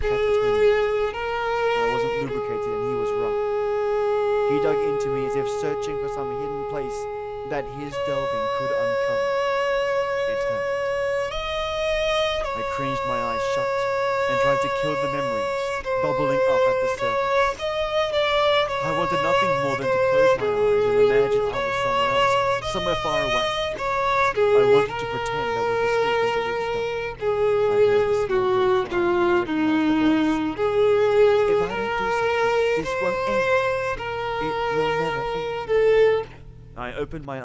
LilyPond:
\new Staff \with { instrumentName = "violin" } { \time 4/4 \tempo 4 = 53 gis'4 ais'4 gis'2~ | gis'2. cis''4~ | cis''2 dis''4 cis''4~ | cis''2 c''4 cis''8 dis''8 |
d''8 cis''4 c''8 gis'4 cis''4 | dis''4 cis''8 gis'8 ais'2 | gis'4 fis'8 f'8 dis'4 gis'4 | ais'4 c''4 ais'4. a'8 | }